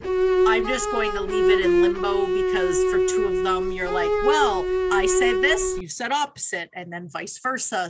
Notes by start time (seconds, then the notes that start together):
0.04 F#4
0.63 G#4
1.29 F#4
1.62 F4
1.95 F#4
3.86 G#4
4.50 F#4